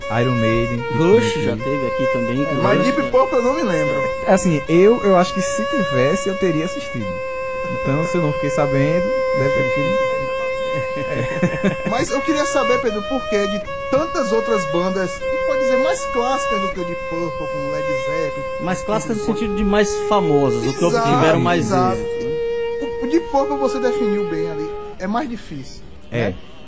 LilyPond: \new Staff \with { instrumentName = "violin" } { \time 4/4 \tempo 4 = 77 cis''4 ais'4 c''4 cis''4 | c''2 cis''2~ | cis''4 c''2.~ | c''2.~ c''8 cis''8~ |
cis''8 dis''4 cis''2 c''8~ | c''8 cis''4 c''2~ c''8~ | c''8 gis'2.~ gis'8 | ais'2 gis'2 | }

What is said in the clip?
Iron Maiden. Rush já teve aqui também. É, mas Rush, Deep é. Purple eu não me lembro. Assim, eu, eu acho que se tivesse, eu teria assistido. Então, se eu não fiquei sabendo, deve ter aquele... Mas eu queria saber, Pedro, por que de tantas outras bandas, e pode dizer mais clássicas do que o Deep Purple, com Led Zeppelin. Mais clássicas no sentido de mais famosas, o que Exato, obtiveram mais exato. êxito. né? O, Deep Purple você definiu bem ali. É mais difícil. É.